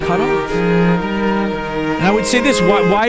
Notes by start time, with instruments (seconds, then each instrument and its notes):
0.00 cello D#3, viola D#4, violin G4 A#4
0.48 cello F3, violin G#4
1.01 cello G3, violin A#4
1.52 cello D#3
1.99 cello G#3, violin C5
2.49 violin G#4